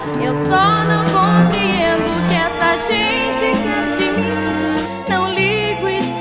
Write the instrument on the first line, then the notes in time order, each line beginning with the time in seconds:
cello
0.04 D3
0.61 E3
1.20 F3
1.51 G3
1.82 A3
2.12 F3
2.40 A#3
3.03 C4
3.62 D4
4.25 D#4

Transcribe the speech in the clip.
Eu só não compreendo que essa gente